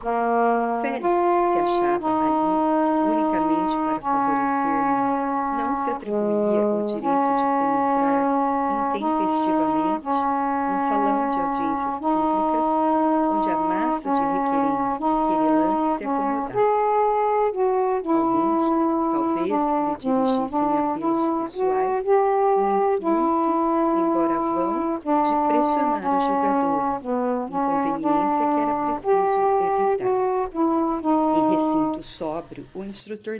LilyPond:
\new Staff \with { instrumentName = "saxophone" } { \time 4/4 \tempo 4 = 60 ais4 f'4 dis'2 | cis'2 gis4 cis'4~ | cis'4 dis'4 cis'2 | dis'2 cis'4 dis'4 |
cis'8 gis'4 fis'8 e'4. d'8 | c'8 d'8 e'8 fis'8 g'4 e'4~ | e'4 d'4 cis'4 b8 cis'8 | d'4 g'4 fis'8 e'8 dis'4 | }